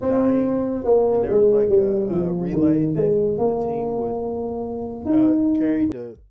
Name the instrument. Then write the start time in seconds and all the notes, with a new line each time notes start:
tuba
0.01 C4
0.84 A#3
1.29 G#3
1.69 G3
2.10 F3
2.53 D#3
2.95 G#3
3.38 A#3
5.05 D#4